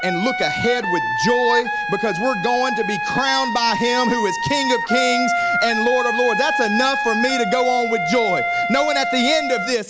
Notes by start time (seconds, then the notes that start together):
0.00 F#5
0.82 A5
1.64 G#5
3.25 A#5
4.88 F5
5.68 G#5
7.29 F5